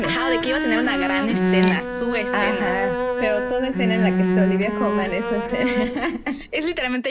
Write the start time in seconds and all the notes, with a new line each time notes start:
0.00 E4
0.45 D#4
0.85 C#4
1.31 F#3
1.74 B3
3.73 F#3
4.62 G#3
5.06 A#3
5.49 B3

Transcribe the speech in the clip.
de que iba a tener una gran escena, su escena. Ajá. Pero toda escena en la que está Olivia Colman es su escena. es literalmente